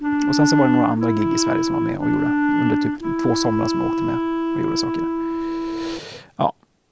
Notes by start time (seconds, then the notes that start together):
0.00 D4
0.97 E4
1.97 D4
3.00 E4